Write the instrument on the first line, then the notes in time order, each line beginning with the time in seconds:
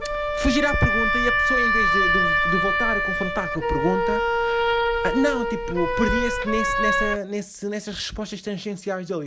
oboe
0.00 D5
3.61 A#4
5.75 B4
6.45 C#5